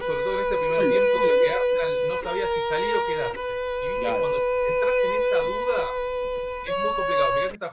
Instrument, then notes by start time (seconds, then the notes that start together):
violin
0.00 B4
2.23 A#4
3.35 B4
6.66 C#5